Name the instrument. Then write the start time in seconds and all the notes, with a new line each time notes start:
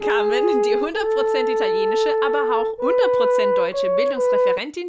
horn
0.00 G#4
0.94 A4
2.78 B4
3.71 C#5
4.15 B4